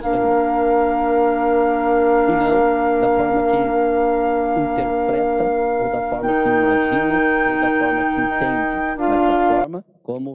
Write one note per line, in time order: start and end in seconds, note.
0.00 6.20 A#3
0.00 6.21 D4
0.00 9.64 A#4
0.00 6.21 F5
6.20 8.27 D#3
6.20 8.98 D#4
6.20 8.97 G5
8.28 8.96 D#4
8.96 9.64 D4
8.96 9.64 F4
8.96 9.64 F5